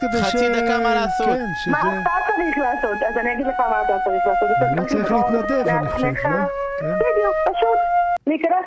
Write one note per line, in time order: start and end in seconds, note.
0.00 1.02 F5
1.02 1.36 F#5
1.37 3.41 G#5
3.41 4.08 F#5
4.08 4.76 F5
4.77 6.13 D#5
6.15 6.81 C#5
6.81 7.49 D#5
7.50 8.17 F5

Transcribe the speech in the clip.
כדי ש... חצי דקה מה לעשות. כן, שזה... מה אתה צריך לעשות? אז אני אגיד לך מה אתה צריך לעשות. אני צריך להתנדב, אני חושב, לא? כן. בדיוק, פשוט להיכנס